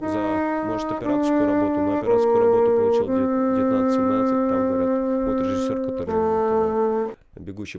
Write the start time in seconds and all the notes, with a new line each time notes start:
0.00 D#4
1.03 D4
2.04 A#3
3.05 C4
6.06 A3